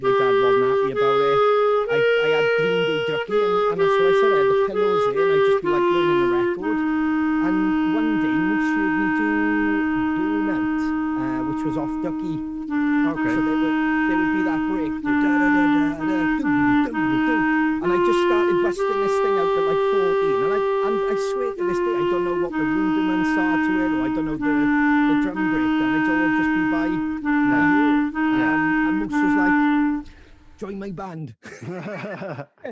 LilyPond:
\new Staff \with { instrumentName = "clarinet" } { \time 4/4 \tempo 4 = 64 g'4 gis'4 ais'4. gis'8 | g'4 gis'8 g'8 f'4 dis'4~ | dis'1~ | dis'4. d'8 dis'2 |
d'4 dis'8 d'8 dis'4 f'4 | g'2. f'4 | dis'2 d'4 dis'4~ | dis'4 d'4 dis'4 d'4 | }